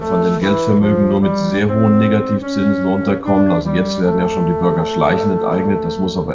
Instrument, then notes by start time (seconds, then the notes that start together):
bassoon
0.00 A3
0.40 E3
0.80 F3
1.20 G3
1.67 C4
2.40 C#4
3.24 D4
3.64 G3
4.03 A3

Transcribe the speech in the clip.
von den Geldvermögen nur mit sehr hohen Negativzinsen runterkommen. Also jetzt werden ja schon die Bürger schleichend enteignet. Das muss aber